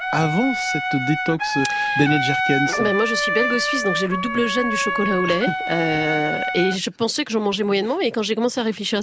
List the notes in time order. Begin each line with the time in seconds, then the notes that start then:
0.00 F#5
1.39 G#5
2.06 F#5
2.72 D5
4.09 C#5
5.40 F#5